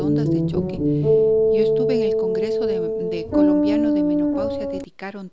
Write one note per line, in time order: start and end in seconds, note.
0.00 0.24 D3
0.24 0.49 E3
0.54 0.77 F#3
0.77 1.01 D3
1.01 3.30 A3
3.32 4.32 D4
4.32 4.83 C#4